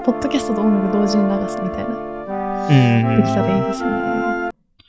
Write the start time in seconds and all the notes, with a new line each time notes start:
0.00 D3 A3 F4 D5
2.26 G3 B3 G4
3.00 C4 E5
3.36 A#3
3.76 A3 F4 F5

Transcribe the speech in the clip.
ポッドキャストと音楽同時に流すみたいな、うん。できたらいいですよね。